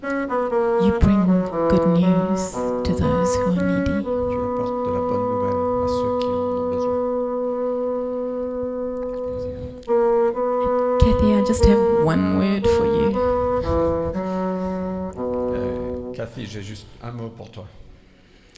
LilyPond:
\new Staff \with { instrumentName = "bassoon" } { \time 4/4 \tempo 4 = 119 cis'8 b8 ais4 gis8 fis8 e4 | fis4 b,4 b4 cis'4 | b1~ | b1~ |
b2.~ b8 ais8~ | ais8 b2~ b8 ais4 | gis4 ais4 b4 e4 | fis2 b,2 | }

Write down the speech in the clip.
You bring good news to those who are needy. Tu apportes de la bonne nouvelle à ceux qui en ont besoin. Kathy, I just have one word for you. Euh, Cathy, j'ai juste un mot pour toi.